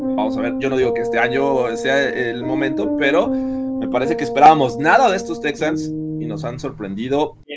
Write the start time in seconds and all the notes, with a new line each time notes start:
0.00 C4
0.80 A#3
2.41 D#4
2.83 D4
3.23 C4
4.01 A#3
5.58 D#3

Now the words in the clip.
Vamos a ver, yo no digo que este año sea el momento, pero me parece que esperábamos nada de estos Texans y nos han sorprendido,